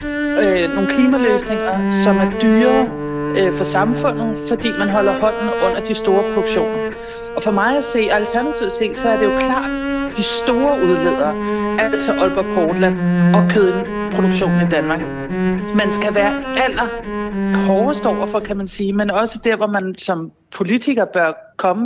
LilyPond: \new Staff \with { instrumentName = "cello" } { \time 4/4 \tempo 4 = 104 d'4 cis'4 b8 a8 g4 | a4 d2. | d'8 c'8 ais4 a2 | ais2.~ ais8 c'8~ |
c'8 cis'4 ais4 c'4 gis8~ | gis8 cis'4 gis8 fis8 f4 ais8 | gis8 fis8 f8 dis8 cis8 fis8 gis4 | cis'8 c'8 ais8 gis8 g4 gis4 | }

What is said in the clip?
øh, nogle klimaløsninger, som er dyrere øh, for samfundet, fordi man holder hånden under de store produktioner. Og for mig at se, alternativt se, så er det jo klart, de store udledere, altså Aalborg Portland og kødproduktionen i Danmark, man skal være aller hårdest over for, kan man sige, men også der, hvor man som politiker bør komme